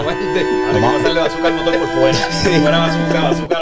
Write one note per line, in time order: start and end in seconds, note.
0.00 1.15 D#4
0.00 1.13 F#4
0.00 3.46 B4
0.00 1.15 A5
1.13 2.29 E4
1.13 3.46 G5
2.29 3.44 E3
2.29 3.45 D4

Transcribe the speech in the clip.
Lo vende. Ahora hay que pasarle bazooka al motor por fuera. Por fuera bazooka, bazooka.